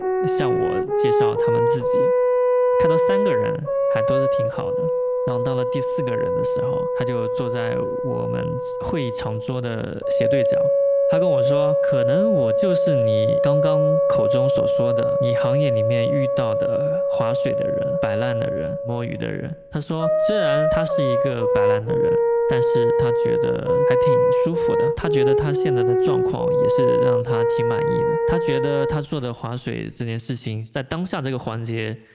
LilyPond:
\new Staff \with { instrumentName = "horn" } { \time 4/4 \tempo 4 = 66 fis'4 gis'8 ais'8 b'2 | cis''4 b'2.~ | b'2. cis''4~ | cis''1~ |
cis''1~ | cis''2 dis''4 cis''8 b'8 | ais'2 b'4 ais'8 gis'8 | fis'4 b'4 ais'2 | }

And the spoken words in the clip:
向我介绍他们自己。看到三个人还都是挺好的，然后到了第四个人的时候，他就坐在我们会议长桌的斜对角。他跟我说：“可能我就是你刚刚口中所说的，你行业里面遇到的划水的人、摆烂的人、摸鱼的人。”他说：“虽然他是一个摆烂的人。”但是他觉得还挺舒服的，他觉得他现在的状况也是让他挺满意的。他觉得他做的划水这件事情，在当下这个环节